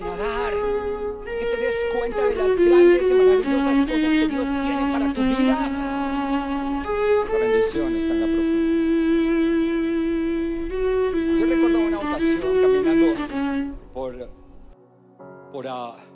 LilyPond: \new Staff \with { instrumentName = "viola" } { \time 4/4 \tempo 4 = 140 gis'2. ais'4~ | ais'4 gis'8 fis'8 f'4 fis'4 | cis'4 dis'4 cis'2 | c'4 cis'2. |
gis'4 a'4 e'2~ | e'1~ | e'4 fis'4 e'2 | d'8 e'8 fis'4 e'8. d'16 cis'4 | }